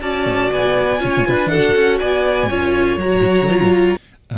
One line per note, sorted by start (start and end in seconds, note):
0.00 0.50 C#4
0.00 0.98 F#4
0.00 1.01 D5
0.00 0.51 A5
0.51 1.00 B3
0.51 1.48 G#5
0.98 1.24 C#4
0.98 1.48 F4
0.98 1.27 C#5
1.27 1.75 D4
1.27 1.50 B4
1.48 2.50 F#4
1.48 1.99 A4
1.48 1.97 F#5
1.75 2.00 C#4
1.99 2.49 B3
1.99 2.49 D5
1.99 2.98 G#5
2.49 2.96 C#4
2.49 2.99 F4
2.49 3.97 C#5
2.96 3.95 F#3
2.96 3.49 F#4
2.96 3.97 A#5
3.49 3.97 F4